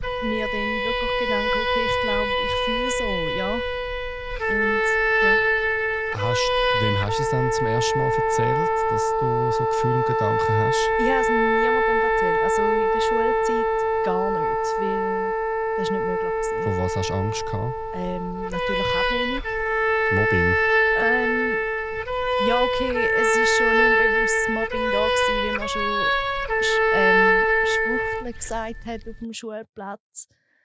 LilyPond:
\new Staff \with { instrumentName = "oboe" } { \time 4/4 \tempo 4 = 68 b'1~ | b'4 a'2 b'4 | a'1~ | a'1~ |
a'1~ | a'4 b'4 a'2~ | a'4 b'4 a'2 | b'4 cis''4 a'2 | }